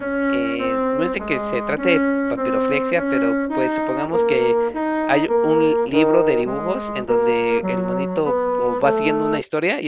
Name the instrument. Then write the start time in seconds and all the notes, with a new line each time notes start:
bassoon
0.00 C#4
0.58 C4
1.18 G#3
1.76 C#4
2.36 C4
2.95 C#4
3.49 D#4
4.12 A#3
4.74 D#4
5.28 A#3
5.91 D#3
6.45 G#3
7.07 A#3
7.62 F#3
8.24 B3
8.81 A3